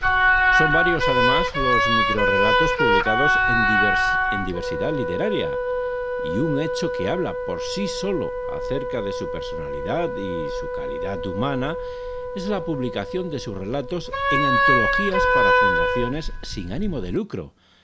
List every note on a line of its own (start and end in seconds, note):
0.01 0.99 F#4
0.99 1.49 B4
1.54 2.16 C#5
2.16 2.78 B4
2.78 3.03 A#4
3.04 4.52 F#4
4.52 14.10 B4
14.12 15.12 C#5
15.12 16.13 B4